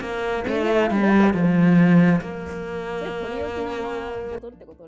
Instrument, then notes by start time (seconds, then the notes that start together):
cello
0.00 A#3
0.47 A3
0.90 G3
1.33 F3
2.21 A#3